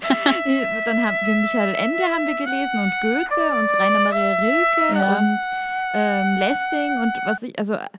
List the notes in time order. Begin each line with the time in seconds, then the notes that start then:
0.03 E5
2.45 F#5
3.30 D5
4.11 E5
4.94 F#5